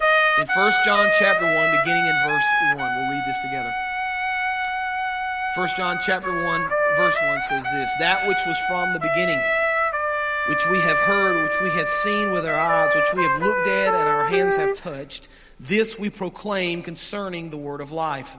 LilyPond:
\new Staff \with { instrumentName = "trumpet" } { \time 4/4 \tempo 4 = 130 dis''4 fis''4 dis''4 e''4 | fis''4 gis''4 fis''2~ | fis''1~ | fis''4. cis''4 d''4 e''8 |
fis''16 g''16 fis''2. e''8~ | e''4. d''2~ d''8~ | d''2. e''8 d''8~ | d''8 c''8 b'4 a'4 g'4 | }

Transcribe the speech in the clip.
in 1 John chapter 1, beginning in verse 1. We'll read this together. 1 John chapter 1 verse 1 says this, that which was from the beginning, which we have heard, which we have seen with our eyes, which we have looked at and our hands have touched, this we proclaim concerning the word of life.